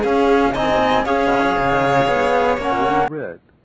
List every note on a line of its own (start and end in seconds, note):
0.00 0.54 C#4
0.00 0.53 C#4
0.00 0.51 G#4
0.00 0.54 F5
0.53 1.06 C4
0.53 1.04 D#4
0.53 1.05 D#5
0.53 1.04 G#5
1.04 1.56 C#4
1.04 2.58 G#4
1.04 3.08 C#5
1.04 2.57 F5
1.58 2.07 C#3
2.07 2.57 B3
2.57 3.08 A#3
2.57 3.08 C#4
2.57 3.08 F#5